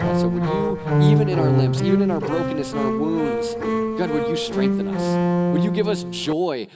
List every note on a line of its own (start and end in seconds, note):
0.00 0.45 F3
0.45 0.89 D#3
0.89 1.34 D3
1.34 1.77 C3
1.77 2.22 G3
2.28 2.72 C4
2.72 3.16 A3
3.16 3.61 A#3
3.63 4.05 A3
4.05 4.50 A#3
4.52 4.93 G3
4.93 6.28 F3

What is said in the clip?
God. So would you, even in our limps, even in our brokenness and our wounds, God, would you strengthen us? Would you give us joy?